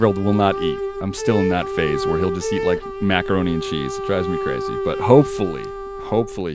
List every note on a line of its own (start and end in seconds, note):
0.01 1.17 G4
1.17 1.57 A4
1.60 2.40 G4
2.40 2.80 A4
2.81 6.41 G4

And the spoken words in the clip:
year old will not eat. I'm still in that phase where he'll just eat like macaroni and cheese. It drives me crazy. But hopefully, hopefully